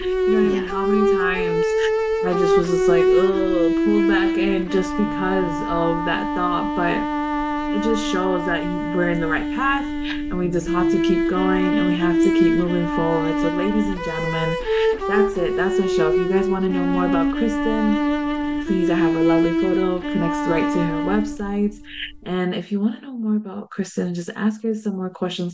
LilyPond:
\new Staff \with { instrumentName = "viola" } { \time 4/4 \tempo 4 = 90 fis'4 g'4 a'4. g'8 | fis'4 e'2 d'4~ | d'1~ | d'1 |
e'4 d'4 e'4 d'4~ | d'4 b'4 a'8 g'8 fis'4~ | fis'4 cis'4 d'2 | e'2 d'2 | }